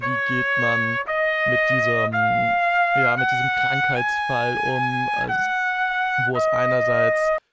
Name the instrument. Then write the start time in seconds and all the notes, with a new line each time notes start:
trumpet
0.00 C#5
1.06 D#5
2.12 F5
3.17 F#5
3.95 G#5
5.28 F#5
6.34 D#5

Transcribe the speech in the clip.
wie geht man mit diesem, ja, mit diesem Krankheitsfall um, also, wo es einerseits